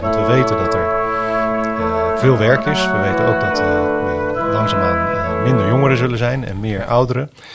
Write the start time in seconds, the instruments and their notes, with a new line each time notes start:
0.00 bassoon A2, clarinet A3, oboe E4, flute C#5
1.77 bassoon A3
2.18 bassoon G#3
2.63 bassoon F#3, oboe F#4
3.05 bassoon E3
3.48 bassoon D3, flute B4
4.33 bassoon E3, clarinet G#3, oboe E4
5.22 bassoon A2, clarinet E3, flute C#5